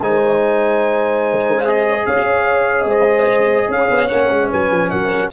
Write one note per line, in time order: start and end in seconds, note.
0.00 2.04 G#3
0.00 1.64 D#4
0.00 2.06 C5
0.00 1.65 G#5
1.64 4.09 G#4
1.64 2.05 D#5
2.05 2.85 C#4
2.05 2.86 C#5
2.05 2.87 F5
2.85 3.66 G#3
2.85 3.67 C5
2.85 3.71 D#5
3.68 3.88 C#4
3.68 4.49 C#5
3.68 4.07 F5
3.90 4.10 B3
4.07 4.30 A#3
4.07 5.30 C#4
4.07 4.48 F#5
4.30 4.50 G#3
4.49 4.70 F#3
4.49 4.90 B4
4.49 4.90 G#5
4.70 4.91 F3
4.90 5.30 F#3
4.90 5.30 A#4
4.90 5.30 F#5